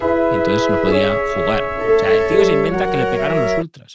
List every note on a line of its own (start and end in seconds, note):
0.00 0.89 E4
0.00 1.78 G#4
0.00 0.90 B4
0.00 2.71 E5
0.89 1.80 C#4
0.89 3.62 C#5
1.78 2.69 A4
1.85 2.31 A3
2.32 2.72 G3
2.71 3.62 F#3
2.71 3.62 A#4
2.71 3.16 F#5
3.16 3.62 E5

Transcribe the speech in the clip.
y entonces no podía jugar. O sea, el tío se inventa que le pegaron los ultras.